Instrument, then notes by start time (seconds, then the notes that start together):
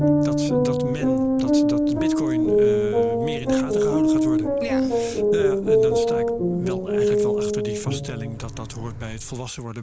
tuba
0.00 D4
0.49 B3
1.01 C4
1.46 D4
1.95 D#4
2.45 G#3
2.92 A#3
3.46 C4
3.68 G#3
3.91 D#4
4.44 C#4
4.68 C4
4.90 A#3
5.16 G#3
5.38 G3
5.65 A3
5.91 A#3
6.39 F3
6.63 F#3
6.87 G#3
7.86 C#3